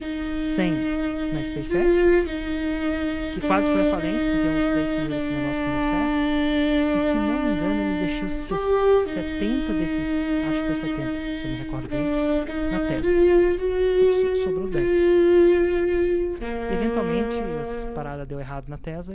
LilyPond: \new Staff \with { instrumentName = "viola" } { \time 4/4 \tempo 4 = 106 dis'2. f'4 | dis'2 d'4 dis'4~ | dis'4 d'2.~ | d'2. g'4 |
dis'1~ | dis'4 d'4 dis'4 f'4 | fis'2 f'2~ | f'4 ais2. | }